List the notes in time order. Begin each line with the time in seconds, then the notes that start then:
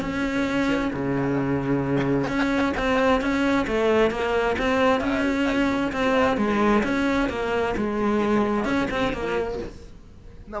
0.00 C#4
0.93 C#3
2.27 C#4
2.77 C4
3.20 C#4
3.67 A3
4.10 A#3
4.58 C4
5.00 C#4
5.92 C4
6.37 G#3
6.83 C#4
7.29 A#3
7.76 G#3
8.64 C#4
8.90 C4
9.13 A#3